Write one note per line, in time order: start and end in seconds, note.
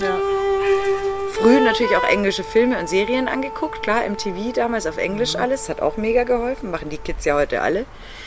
0.00 1.33 G4
1.34 1.79 A4
1.81 2.25 B4
2.25 7.15 A4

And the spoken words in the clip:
Ja. Früh natürlich auch englische Filme und Serien angeguckt. Klar, MTV damals auf Englisch alles. Hat auch mega geholfen. Machen die Kids ja heute alle.